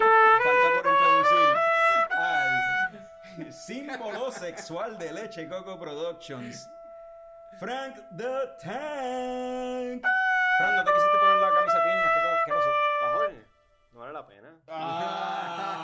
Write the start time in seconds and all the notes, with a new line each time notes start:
0.00 A4
0.39 B4
0.84 C#5
1.23 D5
1.54 E5
2.09 F#5
2.89 E5
10.03 F#5
10.86 D5
11.66 E5
12.49 D5